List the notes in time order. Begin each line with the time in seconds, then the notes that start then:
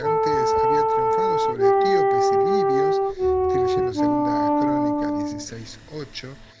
0.00 A4
1.55 G4
3.14 F#4
3.92 D4